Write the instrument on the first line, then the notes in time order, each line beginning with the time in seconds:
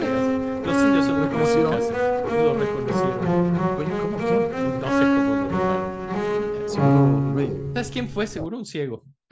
double bass
0.00 C4
0.66 C#4
1.31 A#3
1.92 B3
2.28 A#3
2.57 G#3
2.91 F#3
3.24 F3
3.57 F#3
3.90 G#3
4.19 A#3
4.52 C4
4.85 C#4
5.50 F#3
6.14 G#3
6.77 C#3